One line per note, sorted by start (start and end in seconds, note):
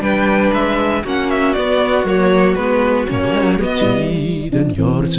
0.00 0.51 G3
0.00 1.02 D4
0.00 1.02 B4
0.00 0.52 G5
0.52 1.03 G#3
0.52 1.04 E5
1.02 1.55 A#3
1.02 1.56 C#4
1.02 4.07 F#4
1.02 1.30 F#5
1.30 1.53 E5
1.53 2.05 B3
1.53 2.04 B3
1.53 2.04 D5
2.04 2.55 F#3
2.04 2.56 A#3
2.04 2.54 C#5
2.54 3.06 G#3
2.54 3.07 B3
2.54 3.05 B4
3.07 3.59 A#3
3.07 3.57 C#4
3.07 3.61 C#5
3.59 4.09 B3
3.59 4.10 B3
3.59 4.14 D#5